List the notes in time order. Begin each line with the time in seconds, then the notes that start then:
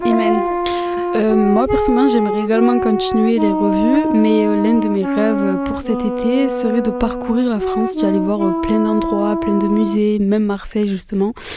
0.00 F4
1.25 F#4
1.65 G#4
2.50 F#4
3.33 D#4
4.98 C#4
5.81 B3
7.53 F#4
7.92 D#4
8.33 E4